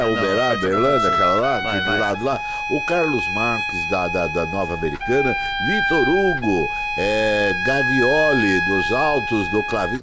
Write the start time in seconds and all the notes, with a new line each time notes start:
0.00 D#5
0.71 E5
1.42 F#5
2.13 G#5
5.00 G5
6.41 G#5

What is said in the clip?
Não, Uberaba, de Santa Fé do Berlândia, aquela lá, Vai, aquele vai. lado lá. O Carlos Marques, da, da, da Nova Americana. Vitor Hugo, é, Gavioli, dos Altos, do Clavinho.